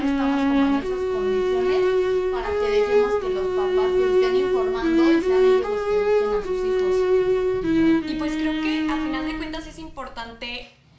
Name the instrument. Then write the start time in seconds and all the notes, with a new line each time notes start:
viola
0.00 C#4
0.82 F#4
2.43 G#4
3.21 F#4
4.81 E4
5.21 F#4
5.63 G#4
6.44 F#4
7.63 E4
8.01 D#4